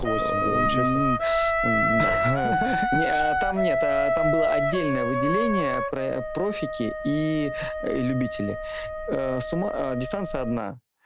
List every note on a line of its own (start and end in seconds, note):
0.03 1.19 D#5
1.19 2.35 E5
2.35 3.53 F#5
3.55 4.72 E5
4.72 5.90 C#5
5.90 10.58 D#5